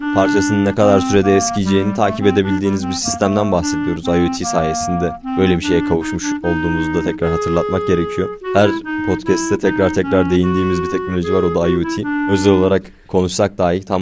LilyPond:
\new Staff \with { instrumentName = "clarinet" } { \time 4/4 \tempo 4 = 150 d'2 c'4 ais4 | g4 a8 c'8 d'8 g8 c'8 ais8 | a4 d'4 c'4 ais4~ | ais4 c'4 d'4 dis'8 d'8 |
dis'2 gis'2~ | gis'4 fis'8 e'8 dis'4 e'4 | dis'4 cis'4 fis'2 | gis'4 fis'8 e'8 d'2 | }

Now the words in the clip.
parçasının ne kadar sürede eskiyeceğini takip edebildiğiniz bir sistemden bahsediyoruz IoT sayesinde. Böyle bir şeye kavuşmuş olduğumuzu da tekrar hatırlatmak gerekiyor. Her podcast'te tekrar tekrar değindiğimiz bir teknoloji var o da IoT. Özel olarak konuşsak dahi tam